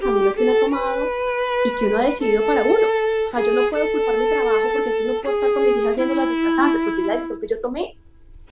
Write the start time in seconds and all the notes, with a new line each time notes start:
0.00 G4
0.36 A4
0.71 B4
2.20 A4
3.35 G#4
3.74 A4
5.25 G#4
5.98 E4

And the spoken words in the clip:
camino que uno ha tomado y que uno ha decidido para uno. O sea, yo no puedo culpar mi trabajo porque entonces no puedo estar con mis hijas viéndolas disfrazarse, pues es la decisión que yo tomé